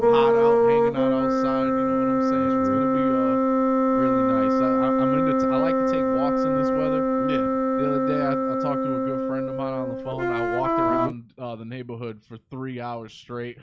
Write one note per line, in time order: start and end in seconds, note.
0.00 0.92 A#3
0.93 10.16 C4
10.17 10.62 F4
10.62 11.09 E4